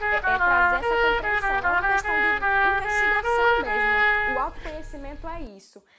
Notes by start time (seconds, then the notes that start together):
0.00 G#4
0.23 F#4
0.38 F4
0.81 A#4
1.22 G#4
1.41 G4
1.62 F4
1.81 G4
2.03 G#4
2.41 G4
2.84 G#4
3.23 A#4
3.65 G#4